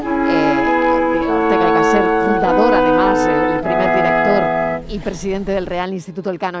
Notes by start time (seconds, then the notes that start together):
0.00 C#4 E4 G#4 G#5
0.63 B3
1.20 A3 C#5
1.26 F#5
2.41 B3 D#4 B4
3.02 A4
3.60 E3 B3 G#4 E5